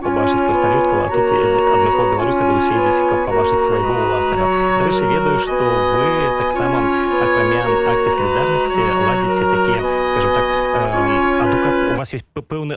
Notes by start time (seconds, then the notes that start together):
0.00 C#4 F4 C#5 G#5
0.50 B3
1.07 A#3 F#4 A#5
1.90 B3
2.17 C#4 F4 G#5
2.74 B3
3.27 A#3 F#4 A#5
3.80 G#3 B4
4.35 F#3 C#5
4.92 A#4
5.46 B3 D#5 G#5
6.52 C#4 F4 C#5
7.09 B3
7.62 A#3 F#4 A#5
8.16 G#3 B4
8.68 F#3 C#5
9.27 A#4
9.78 B3 D#5 G#5
10.91 C#4 F4 C#5
11.44 B4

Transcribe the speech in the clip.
пабачыць красналюдкала а тут адмысло беларусы будуць ездзіць каб пабачыць свайго ўласнага дарэчы ведаю што вы таксама акрамя акцыі салідарнасці ладзіце такія скажем так э, адукацыя у вас ёсць пэўны